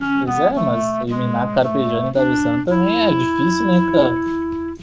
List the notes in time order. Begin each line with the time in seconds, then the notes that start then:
0.00 C#4
0.26 B3
0.54 A3
1.07 G#3
1.60 A3
2.14 D4
2.66 E4